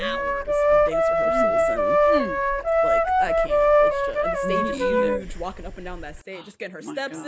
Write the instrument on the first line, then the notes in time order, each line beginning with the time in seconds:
flute
0.00 C#5
0.46 D5
0.90 E5
1.76 D5
2.18 C#5
2.63 E5
3.04 F#5
3.26 E5
3.48 D5
3.90 C#5
4.14 D5
4.23 E5
4.33 C#5
4.78 B4